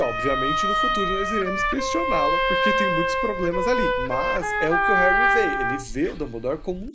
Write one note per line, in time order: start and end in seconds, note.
0.00 1.45 D#5
1.45 1.74 D5
1.77 3.51 C5
3.51 4.09 B4
4.09 4.39 C5
4.40 4.70 G#4
4.70 5.87 G4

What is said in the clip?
obviamente, no futuro nós iremos questioná-la, porque tem muitos problemas ali. Mas é o que o Harry vê. Ele vê o Dumbledore como um